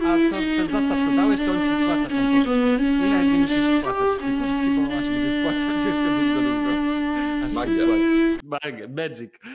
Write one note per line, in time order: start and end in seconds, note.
0.00 0.32 E4
0.32 0.67 D#4
0.69 1.37 C#4
1.37 2.07 D4
2.10 2.45 C#4
2.45 2.78 B3
2.78 3.48 C#4
3.48 3.82 D4
3.84 4.19 G4
4.20 4.89 C#4
4.89 7.66 D4
7.66 8.36 E4